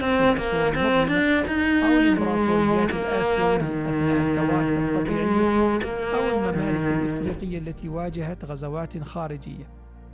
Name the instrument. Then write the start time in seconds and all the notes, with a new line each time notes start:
cello
0.00 C4
0.37 A#3
0.75 C4
1.07 D4
1.47 D#4
2.16 G#3
2.90 A#3
3.60 D#3
5.08 G#3
5.83 A#3
6.53 D#3